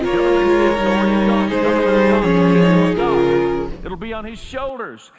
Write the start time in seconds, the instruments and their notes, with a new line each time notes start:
0.00 cello A#3, viola F4, violin A#4 C#5
0.43 cello G#3
0.76 cello G3, viola D#4
1.47 cello G#3, violin G#4 C5
1.85 cello G3
2.21 cello F3, viola C#4, violin C#5
2.61 viola D#4
2.95 cello C#3, viola F4, violin A#4